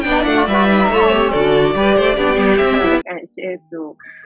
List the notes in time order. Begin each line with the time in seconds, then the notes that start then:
0.00 B3 D4 D5 G5
0.23 A3 F#5
0.47 G3 B4 E5
0.89 A3 A4 C#5
1.12 G4
1.31 D3 F#4 A4 D5
1.74 G3 G4 B4
1.96 A3 C5
2.15 B3 D4 G4
2.35 G3 B3
2.57 C4 E5
2.82 B3 E4